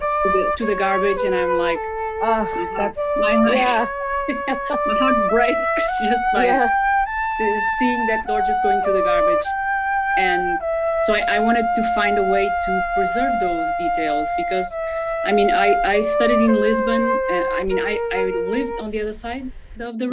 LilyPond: \new Staff \with { instrumentName = "flute" } { \time 4/4 \tempo 4 = 102 d''4 cis''4 b'4 a'4~ | a'4 d''4 cis''2 | d''4 e''4 fis''4 g''4 | a''2 fis''4 d''4 |
g''2 e''4 f''4~ | f''1~ | f''4 e''4 f''4 d''4 | c''2 ais'2 | }